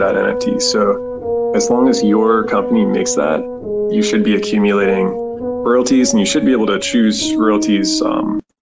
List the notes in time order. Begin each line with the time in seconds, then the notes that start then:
0.00 B3
1.21 A#3
2.40 B3
3.63 G#3
4.79 A#3
5.40 B3
5.98 C#4
7.21 D#4